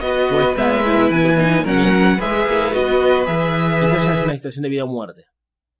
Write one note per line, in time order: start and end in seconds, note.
0.00 0.55 B3
0.00 0.56 F#4
0.00 1.62 B4
0.00 0.54 D#5
0.56 1.10 G#3
0.56 0.84 B3
0.56 1.10 E5
0.85 1.37 E4
1.10 1.64 E3
1.10 1.64 G#5
1.37 1.64 D#4
1.62 2.18 F#3
1.62 2.18 C#4
1.62 2.16 A#4
1.62 2.20 F#5
2.16 2.45 G#3
2.16 2.71 G#4
2.16 4.31 B4
2.16 2.72 E5
2.45 2.72 A#3
2.71 3.27 B3
2.71 3.25 F#4
2.71 3.26 D#5
3.25 4.31 E3
3.25 4.31 G#4
3.25 4.31 E5